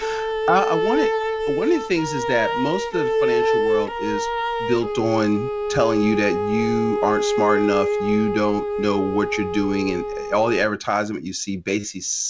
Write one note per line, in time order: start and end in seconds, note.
0.00 1.90 A4
1.95 2.92 A#4
2.92 3.87 A4
3.87 4.81 A#4
4.81 10.62 G#4